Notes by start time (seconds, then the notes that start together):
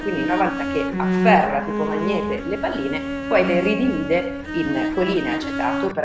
0.00 D#4
0.45 C#4
0.92 F#3
1.41 G#3
2.38 C#4
4.45 D#4
4.93 E4
5.17 D#4
5.41 C#4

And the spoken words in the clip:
quindi una volta che afferra tipo magnete le palline poi le ridivide in coline acetato per